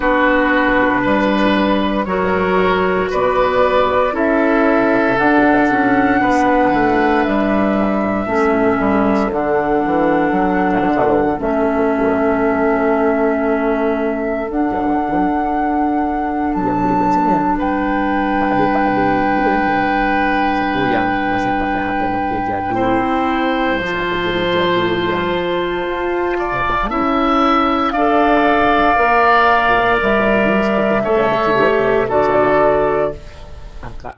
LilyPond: <<
  \new Staff \with { instrumentName = "flute" } { \time 4/4 \tempo 4 = 58 b'2 cis''4 d''4 | e''4 fis''2 e''4~ | e''4 fis''2 e''4~ | e''2 fis''2 |
a''4 g''2.~ | g''2. a''4~ | a''2. f''4~ | f''4 e''2 d''4 | }
  \new Staff \with { instrumentName = "oboe" } { \time 4/4 fis'4 b'4 ais'4 b'4 | a'2 b'2 | a'1~ | a'1~ |
a'4 b'2.~ | b'2 c''2~ | c''4. d''8 e''4 d''4~ | d''2 cis''4 a'4 | }
  \new Staff \with { instrumentName = "clarinet" } { \time 4/4 d'2 fis'2 | e'4 d'2. | cis'4 d'2 cis'4~ | cis'2 d'2~ |
d'1~ | d'2 e'4 f'4~ | f'2 e'4 a'4 | ais'2 a'8 g'8 fis'4 | }
  \new Staff \with { instrumentName = "bassoon" } { \time 4/4 b4 g4 fis4 b4 | cis'4 d'8 cis'8 b8 a8 g4 | a8 g8 d8 e8 fis8 d8 a4~ | a2 d'2 |
fis4 g2.~ | g2 c'4 f4~ | f4 f'4 cis'4 d'4 | ais4 g4 a4 d4 | }
>>